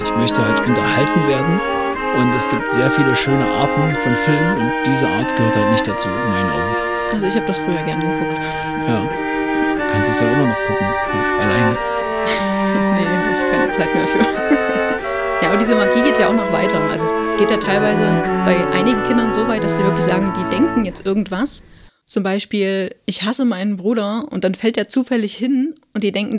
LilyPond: <<
  \new Staff \with { instrumentName = "trumpet" } { \time 4/4 \tempo 4 = 92 gis'8 ais'8 c''4 cis''4 c''4 | ais'4 f''2 g''4 | a''4 ais''2 g''4~ | g''2. a''4 |
ais''4 a''4 ais''2 | a''4 g''4 fis''4 e''4 | dis''4 e''4 cis''4 b'4 | a'2 gis'4 a'4 | }
  \new Staff \with { instrumentName = "saxophone" } { \time 4/4 dis'4 gis'4. g'8 gis'4 | g'4 gis'4 ais'2 | c''4 d''2 ais'4~ | ais'2. d''4~ |
d''1~ | d''8 c''8 ais'4 dis''4 cis''4 | b'2 a'8 gis'8 fis'4~ | fis'2 e'2 | }
  \new Staff \with { instrumentName = "cello" } { \time 4/4 c'8 cis'8 dis'4 cis'4 dis'4~ | dis'4 c'4 f'4 dis'4~ | dis'4 f'2 dis'4~ | dis'2 g'4 fis'4 |
g'4 fis'4 g'2 | fis'4 g'4 a'4 g'4 | fis'4 e'2 d'4 | cis'4 d'8 cis'8 b4 cis'4 | }
  \new Staff \with { instrumentName = "cello" } { \time 4/4 gis2 ais4 c'8 cis'8 | dis'2 d'4 dis'4 | c'4 ais2 dis4~ | dis2 dis'4 d'4 |
g'4 d'8 c'8 ais8 a8 g4 | d'4 dis'4 c'4 ais4 | b8 a8 gis4 a4 d8 e8 | fis8 d8 b,4 e4 a,4 | }
>>